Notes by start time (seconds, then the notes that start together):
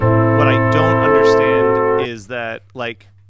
0.00 A2 C4 E4 A4
1.03 A3
1.55 F#4